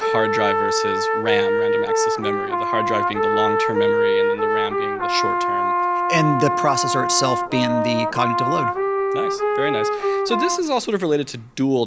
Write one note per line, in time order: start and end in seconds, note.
0.00 1.25 A4
1.25 1.86 A#4
1.86 2.17 A4
2.21 2.51 G4
2.51 3.13 F4
3.13 3.74 A4
3.74 4.36 A#4
4.37 4.68 A4
4.70 5.00 G4
5.00 7.50 F4
7.51 8.13 D#4
8.13 8.75 F4
8.75 9.37 G4
9.38 10.00 G#4
10.00 10.30 G4
10.30 10.61 F4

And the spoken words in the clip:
hard drive versus RAM, random access memory. The hard drive being the long term memory, and then the RAM being the short term. And the processor itself being the cognitive load. Nice, very nice. So this is all sort of related to dual